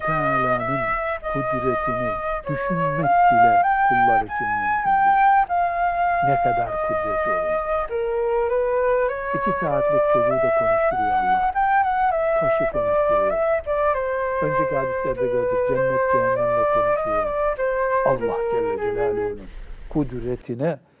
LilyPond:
\new Staff \with { instrumentName = "flute" } { \time 4/4 \tempo 4 = 99 dis''4 e''4 dis''2 | cis''4 f''4 g''4 gis''4 | g''4 f''2 dis''4~ | dis''4 ais'4 b'4 cis''4 |
d''4 e''4 fis''4 g''8 fis''8 | e''4 d''4 e''8 d''8 c''4~ | c''4 b'4 c''4 d''4 | dis''8 d''8 c''4 ais'4 gis'4 | }